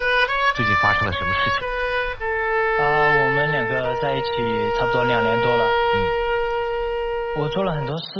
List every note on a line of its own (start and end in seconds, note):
0.00 0.27 B4
0.27 0.53 C#5
0.53 1.08 D5
1.11 1.60 C#5
1.60 2.15 B4
2.20 3.83 A4
3.84 7.92 A#4